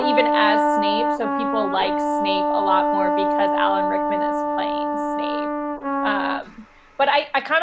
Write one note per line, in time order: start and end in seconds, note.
0.00 1.19 D4
1.19 1.80 C#4
1.84 5.81 D4
5.81 6.42 C#4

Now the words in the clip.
even as Snape, so people like Snape a lot more because Alan Rickman is playing Snape. Um, but I, I kind